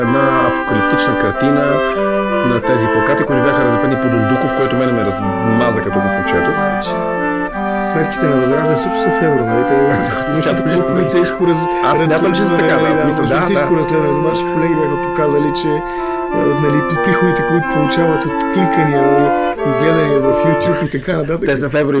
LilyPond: <<
  \new Staff \with { instrumentName = "flute" } { \time 4/4 \tempo 4 = 92 c''4 d''4 e''4 d''4 | c''4 d''4 e''2 | d''1~ | d''8 e''4 f''2 e''8~ |
e''4. a''4 g''4.~ | g''8 a''2.~ a''8~ | a''2 g''2 | a''8 g''8 f''4 e''8. d''4~ d''16 | }
  \new Staff \with { instrumentName = "oboe" } { \time 4/4 g'2~ g'8 c''8 b'4 | a'4 g'2. | a'4 g'4. a'4 g'8~ | g'4. a'4 g'4.~ |
g'8 c''2.~ c''8~ | c''1~ | c''4 d''2 c''8 ais'8 | a'4. b'8 cis''4 a'4 | }
  \new Staff \with { instrumentName = "clarinet" } { \time 4/4 e'4 d'4 c'8 g'4 f'8 | e'4 d'4 c'2~ | c'4 b16 ais16 c'8 b8 a8 d'8 b8~ | b8 c'2 d'4 c'8~ |
c'8 g'4 f'4 e'4.~ | e'8 f'2.~ f'8~ | f'2. e'4~ | e'4 f'4 g'4 f'4 | }
  \new Staff \with { instrumentName = "bassoon" } { \time 4/4 c'4 b4 c'4 g4 | a4 b4 c'2 | fis4 g8 a8 g8 f4 g8~ | g8 c'8 ais8 a4 b4 c'8~ |
c'4. f'4 c'4.~ | c'8 f2.~ f8 | f'8 e'8 d'8 c'8 ais4 c'4 | cis'4 d'4 a4 d4 | }
>>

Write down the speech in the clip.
една апокалиптична картина на тези плакати, които бяха разепени по Дундуков, което мене ме размаза, като го прочетох. Значи, сметките на Възраждане също са в евро, нали? Те имаше такова полицейско раз... Аз смятам, че така, да. Нали, смисъл, да, да. разследване. Ваши колеги бяха показали, че нали, приходите, които получават от кликания и гледания в YouTube и така нататък. Те са в евро